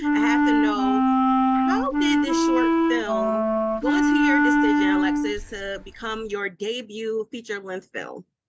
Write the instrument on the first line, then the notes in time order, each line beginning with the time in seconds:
clarinet
0.00 D4
0.73 C4
1.90 D4
2.25 E4
3.04 A3
3.81 D4